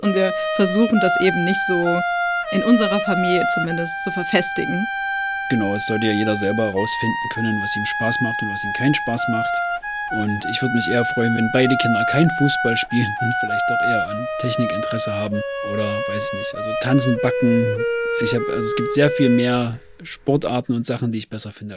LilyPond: \new Staff \with { instrumentName = "clarinet" } { \time 4/4 \tempo 4 = 98 dis''4. f''8 g''4 f''4 | dis''4 f''4 g''2~ | g''2. ais''4 | gis''2. f''4 |
gis''8 fis''16 gis''16 fis''2 f''4 | fis''4 gis''8 fis''8 f''4 dis''4~ | dis''4 cis''2 dis''8 cis''8 | b'4 ais'4 gis'4 b'4 | }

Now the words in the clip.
Und wir versuchen das eben nicht so in unserer Familie zumindest zu verfestigen. Genau, es sollte ja jeder selber herausfinden können, was ihm Spaß macht und was ihm keinen Spaß macht. Und ich würde mich eher freuen, wenn beide Kinder kein Fußball spielen und vielleicht doch eher an Technikinteresse haben oder weiß ich nicht. Also tanzen, backen. Ich habe, also es gibt sehr viel mehr Sportarten und Sachen, die ich besser finde